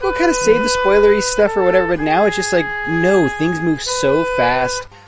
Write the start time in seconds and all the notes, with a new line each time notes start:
0.00 B4
1.45 A4
1.97 G#4
3.86 B4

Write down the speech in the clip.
we'll kind of save the spoilery stuff or whatever. But now it's just like no, things move so fast.